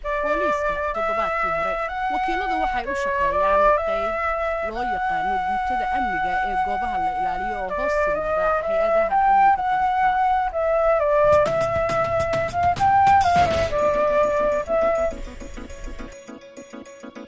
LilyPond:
\new Staff \with { instrumentName = "flute" } { \time 4/4 \tempo 4 = 127 d''2 e''2 | fis''2 cis''4 d''4 | e''2 fis''2~ | fis''1~ |
fis''16 d''4 dis''4 e''4 g''8.~ | g''16 fis''2 e''4 d''8.~ | d''16 e''2~ e''16 f''8 g''4 | f''8 e''8 d''2 e''4 | }